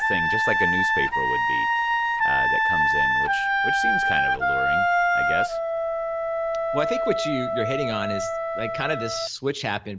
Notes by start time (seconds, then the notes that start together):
0.00 A5
1.11 A#5
2.20 A5
3.26 G5
4.39 F5
5.47 E5